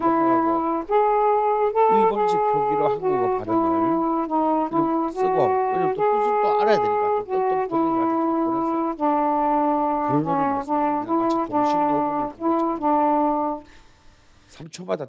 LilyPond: \new Staff \with { instrumentName = "saxophone" } { \time 4/4 \tempo 4 = 141 e'2 gis'2 | a'4 gis'2 fis'4 | e'2 dis'4 e'4 | fis'2 gis'2~ |
gis'4 fis'4 e'2~ | e'4 d'2. | cis'4 d'4 e'4 d'4~ | d'4 e'4 d'2 | }